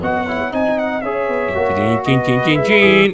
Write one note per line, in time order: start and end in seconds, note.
0.00 0.52 B3
0.00 0.27 F#4
0.00 0.25 D#5
0.00 0.53 F#5
0.26 0.51 E4
0.26 0.52 C#5
0.51 1.02 C4
0.51 1.01 D#4
0.51 1.02 D#5
0.51 0.78 G#5
0.78 1.01 F#5
1.01 1.28 C#4
1.01 1.54 G#4
1.01 2.04 C#5
1.01 2.03 E5
1.28 1.53 B3
1.54 2.06 A#3
1.54 2.53 F#4
2.05 2.56 B3
2.05 3.06 B4
2.05 2.54 D#5
2.53 2.81 G#3
2.53 2.79 E4
2.53 3.05 E5
2.80 3.06 E3
2.80 3.06 G#4